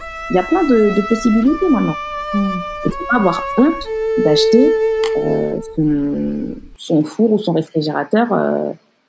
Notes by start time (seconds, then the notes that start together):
0.00 E5
1.46 D5
2.90 C#5
3.84 A4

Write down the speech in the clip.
il y a plein de, de possibilités maintenant. Hmm. Il faut pas avoir honte d'acheter euh, son, son, four ou son réfrigérateur euh,